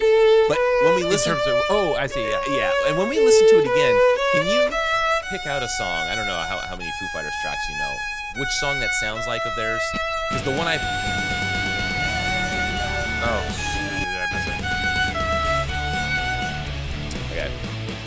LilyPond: \new Staff \with { instrumentName = "violin" } { \time 4/4 \tempo 4 = 115 a'4 b'4 d''2 | cis''2 a'4 b'4 | cis''8 d''8 e''4 fis''2~ | fis''4 gis''2. |
fis''4. e''2~ e''8 | fis''1~ | fis''2 gis''2 | fis''4 e''4 fis''2 | }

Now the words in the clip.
But when we In listen, terms of oh, I see. Yeah, yeah, and when we listen to it again, can you pick out a song? I don't know how, how many Foo Fighters tracks you know. Which song that sounds like of theirs? Because the one I Oh, did I miss it? okay,